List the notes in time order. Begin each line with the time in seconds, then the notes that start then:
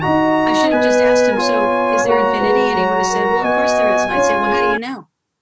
0.00 D#4 F#4 D#5 A#5
0.70 B3 B4 G#5
1.36 F4 C#5
2.04 A#3 F#4 A#5
2.38 G#3 B4
2.74 F#3 C#5
3.09 A#4
3.41 B3 D#5 G#5
4.08 C#4 F4 C#5
4.43 G#4